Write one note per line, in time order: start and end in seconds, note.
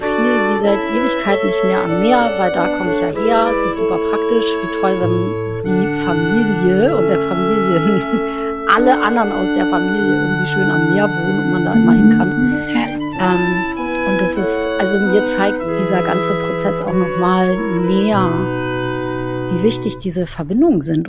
0.00 0.60 D4
0.00 0.59 F#4
0.00 0.92 A4
0.00 0.62 D5
0.60 1.23 C#4
0.60 1.26 E4
0.60 1.87 E5
0.92 1.23 B4
1.24 1.88 A3
1.24 2.52 A4
1.24 1.87 C#5
1.87 2.20 D4
1.87 2.82 D5
1.87 3.12 F#5
2.21 2.51 C#4
2.51 2.83 B3
2.51 3.12 D4
2.82 3.11 A3
2.82 3.14 C#5
3.11 3.73 G#3
3.11 5.62 E4
3.11 3.76 B4
3.11 3.44 E5
3.44 3.75 D5
3.75 5.01 A3
3.75 13.76 A4
3.75 5.62 C#5
5.01 5.63 A2
5.63 6.88 D3
5.63 6.88 D4
5.63 6.87 F#5
6.87 8.75 A3
6.87 8.76 C#4
6.87 8.74 E5
8.74 9.99 D4
8.74 13.14 D4
8.74 12.80 F#5
9.99 12.49 D3
12.51 13.13 D4
12.81 12.96 G5
12.99 13.12 B5
13.12 13.77 C#4
13.12 15.01 E4
13.12 13.74 A5
13.76 14.39 B3
13.76 14.36 B4
13.76 14.36 G#5
14.36 15.02 A3
14.36 14.98 C#5
14.36 15.59 F#5
14.99 15.61 B3
14.99 15.63 D#4
14.99 17.48 B4
15.59 16.86 E3
15.59 16.88 G#4
15.59 16.84 E5
16.86 18.12 F#3
16.86 17.51 F#4
16.86 17.80 C#5
17.48 18.11 E4
17.48 18.11 A#4
17.82 20.01 B4
18.11 19.99 B2
18.11 19.99 D#4
18.11 20.02 F#4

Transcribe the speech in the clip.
viel wie seit Ewigkeit nicht mehr am Meer, weil da komme ich ja her. Es ist super praktisch. Wie toll, wenn die Familie und der Familien, alle anderen aus der Familie irgendwie schön am Meer wohnen und man da immer hin kann. Mhm. Ähm, und das ist, also mir zeigt dieser ganze Prozess auch nochmal mehr, wie wichtig diese Verbindungen sind